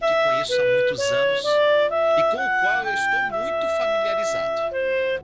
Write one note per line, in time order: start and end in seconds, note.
0.01 0.48 E5
0.49 0.96 B4
0.97 1.43 C#5
1.43 1.90 D5
1.90 2.36 E5
2.36 2.83 F#5
2.83 3.30 G5
3.30 4.71 E5
4.71 5.18 C5